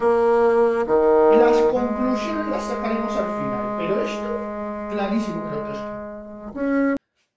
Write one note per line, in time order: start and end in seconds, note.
0.00 0.86 A#3
0.86 1.73 D#3
1.74 6.52 G#3
6.54 6.97 C#4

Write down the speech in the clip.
Las conclusiones las sacaremos al final, pero esto, clarísimo que lo que os quede.